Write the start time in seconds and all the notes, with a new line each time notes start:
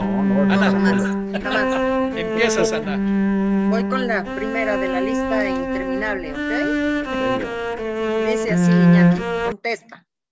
0.00 G3
1.43 C4
2.12 A3
2.84 G3
4.25 C4
6.34 D4
7.05 C4
7.42 A#3
7.77 A3
8.49 F3
9.17 A#3